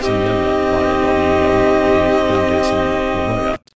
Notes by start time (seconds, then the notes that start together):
0.00 C4 D#4 G4 D#5